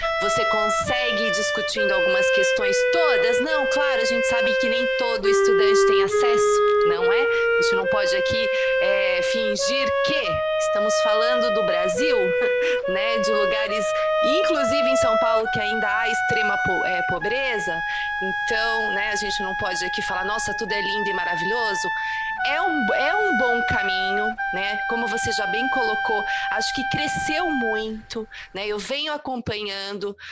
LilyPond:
\new Staff \with { instrumentName = "clarinet" } { \time 4/4 \tempo 4 = 69 e''4 d''4 c''4 b'4 | c''2 g'4 gis'4 | ais'4 c''2 cis''8. dis''16~ | dis''4.~ dis''16 b'4 cis''4 dis''16~ |
dis''8. e''4 fis''2 gis''16~ | gis''2.~ gis''8. a''16~ | a''4.~ a''16 fis''2~ fis''16 | g''1 | }